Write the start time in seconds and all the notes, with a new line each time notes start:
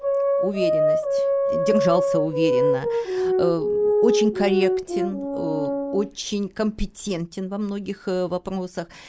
0.00 C#5
0.53 D#5
1.02 C#5
2.30 B4
2.82 A#4
3.05 F#4
3.57 G#4
4.33 F#4
4.88 F4
5.10 C#4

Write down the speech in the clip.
Уверенность держался уверенно, э, очень корректен, э, очень компетентен во многих э, вопросах,